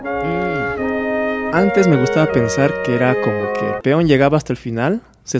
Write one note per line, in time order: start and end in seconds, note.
0.00 0.76 C#4
0.00 0.78 C#4
0.00 1.53 G#4
0.00 0.77 F5
0.77 1.54 C4
0.77 1.55 D#4
0.77 1.53 D#5
1.53 1.93 A#3
1.53 3.07 A#4
1.53 3.05 C#5
1.53 1.92 F5
1.92 2.28 G#3
1.92 2.29 F#5
2.28 3.03 F#3
2.28 3.81 D#5
3.03 3.79 G#3
3.03 3.42 G#4
3.03 3.81 C5
3.42 3.80 F#4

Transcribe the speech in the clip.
mm, Antes me gustaba pensar que era como que el peón llegaba hasta el final, se